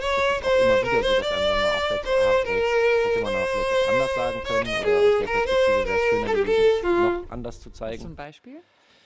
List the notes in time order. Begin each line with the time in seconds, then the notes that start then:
0.00 C#5
0.43 C5
0.83 A#4
1.02 C5
1.22 D5
2.04 C5
2.44 A#4
3.24 C5
4.44 C#5
4.65 D#5
4.83 G#4
5.26 A#4
5.46 C5
5.85 A#4
6.27 A4
6.34 G4
6.46 A4
6.83 F4